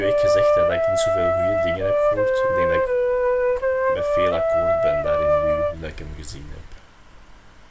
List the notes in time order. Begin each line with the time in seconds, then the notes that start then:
0.00 D5
0.69 E5
1.79 D5
2.16 C5
2.86 B4
3.60 C5
3.96 D5
4.31 E5
5.03 D5